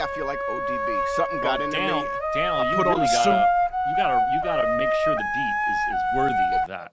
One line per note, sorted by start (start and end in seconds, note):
0.00 2.20 C#5
2.20 2.94 D#5
2.95 3.69 F5
3.70 4.43 F#5
4.43 5.17 D#5
5.17 5.91 G#5
5.91 6.65 F#5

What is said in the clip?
I feel like ODB. Something got Well, into Daniel, me. Daniel, I you put on really a gotta, you gotta, you gotta make sure the beat is is worthy of that.